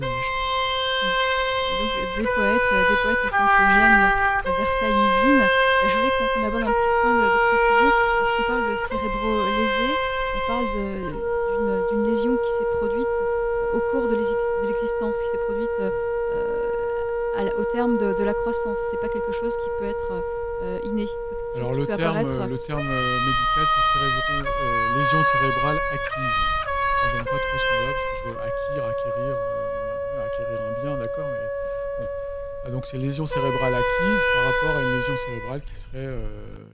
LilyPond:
\new Staff \with { instrumentName = "oboe" } { \time 4/4 \tempo 4 = 54 c''2 b'4 g'4 | c''2 ais'2 | c''2 ais'2~ | ais'1~ |
ais'1~ | ais'8 dis''4. cis''4. dis''8 | cis''8 c''4 cis''2~ cis''8~ | cis''2 b'2 | }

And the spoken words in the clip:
de me les chanter. Euh, donc euh, des poètes, euh, des poètes au sein de ce GEM Versailles-Yvelines. Je voulais qu'on aborde un petit point de, de précision. Lorsqu'on parle de cérébro-lésés, on parle d'une lésion qui s'est produite au cours de l'exis- de l'existence, qui s'est produite euh, à au terme de, de la croissance. C'est pas quelque chose qui peut être euh, inné. pas quelque chose Alors qui le peut terme, apparaître. le terme médical, c'est cérébro- euh, lésion cérébrale acquise. J'aime pas trop ce mot-là parce que je vois acquérir, acquérir, euh, on a ouais, acquérir un bien, d'accord, mais bon. Ah, donc c'est lésion cérébrale acquise par rapport à une lésion cérébrale qui serait euh,